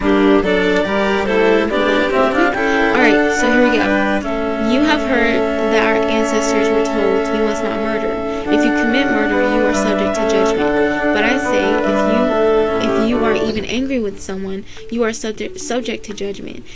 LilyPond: <<
  \new Staff \with { instrumentName = "clarinet" } { \time 4/4 \tempo 4 = 142 g'4 d''2 c''4 | d''4 e''8 f''8 g''4 fis''4~ | fis''4 g''4 e''2~ | e''1~ |
e''1 | fis''2. e''4~ | e''4 fis''2. | e''2. d''4 | }
  \new Staff \with { instrumentName = "violin" } { \time 4/4 d'4 a'4 ais'4 a'4 | g'2 a'2 | b'2 a'2~ | a'1~ |
a'1~ | a'2 b'2 | a'2. b'4~ | b'4 a'4. g'8 fis'4 | }
  \new Staff \with { instrumentName = "cello" } { \time 4/4 ais4 d'4 g'4 e'4 | d'4 c'8 d'8 e'4 d'4~ | d'2 cis'2~ | cis'1~ |
cis'1 | d'1 | cis'4 d'2.~ | d'2 cis'4 a4 | }
  \new Staff \with { instrumentName = "bassoon" } { \time 4/4 g4 fis4 g4 a4 | b4 c'4 cis'4 d'4 | b4 g4 a2~ | a1~ |
a1 | d'4 cis'4 b4 g4 | a4 d4 d'8 cis'8 b8 a8 | g4 a4 a,4 d4 | }
>>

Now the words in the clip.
Um, pull that up real quick. All right, so here we go. You have heard that our ancestors were told, You must not murder. If you commit murder, you are subject to judgment. But I say, if you if you are even angry with someone, you are subject subject to judgment.